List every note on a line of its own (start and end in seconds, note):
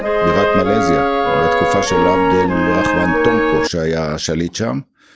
0.00 0.61 G#3
0.00 1.85 G#4
0.00 0.64 C5
0.00 0.62 D#5
0.62 1.23 C#4
0.62 2.47 C#5
0.62 1.86 F5
1.23 1.85 B3
1.86 2.48 A#3
1.86 2.48 C#4
1.86 2.47 A#5
2.47 3.09 G#3
2.47 3.67 D#4
2.47 3.06 C5
2.47 3.67 G#5
3.06 3.67 A#3
3.06 3.67 C#5